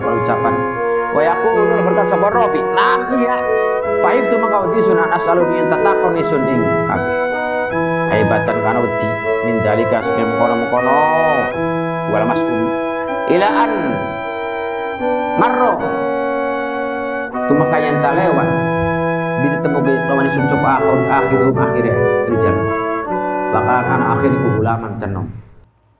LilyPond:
<<
  \new Staff \with { instrumentName = "trumpet" } { \time 4/4 \tempo 4 = 78 cis''1 | dis''4 e''4 cis''4 b'4 | e''4 fis''4 gis''4 e''4~ | e''4 fis''4 dis''4 gis''4~ |
gis''4 g''2.~ | g''8 fis''2 dis''4 gis''8~ | gis''4. fis''16 gis''8. fis''8 e''4 | d''4 cis''4 b'2 | }
  \new Staff \with { instrumentName = "horn" } { \time 4/4 gis'4 ais'4 b'4 ais'4 | b'2 a'8. gis'16 fis'4 | gis'4 b'2. | cis''8 c''8 cis''4 b'2~ |
b'2~ b'8 ais'4 b'8~ | b'8 cis''2 b'4.~ | b'2. fis'8 g'8 | fis'4 e'4 fis'4 gis'4 | }
  \new Staff \with { instrumentName = "trombone" } { \time 4/4 f'4. fis'8 gis'4 fis'4~ | fis'4 e'2 dis'4 | e'4. dis'8 e'8 dis'8 e'4~ | e'4 cis'4 fis'4 e'4~ |
e'2.~ e'8 d'8~ | d'8 cis'2 fis'4 e'8~ | e'2~ e'8 d'8 cis'8 b8 | a8 b8 cis'8 e'8 d'4 cis'4 | }
  \new Staff \with { instrumentName = "tuba" } { \time 4/4 cis'8 c'8 ais4 f4 fis4 | b8 a8 gis4 a4 b8 a8 | gis8 e8 b4 e4 gis4 | a4 ais4 b4 e4 |
e'4 cis'8 d'8 cis'4. b8~ | b8 ais2 b4 e8~ | e2~ e8 b8 a8 g8 | fis8 gis8 a4 fis4 f4 | }
>>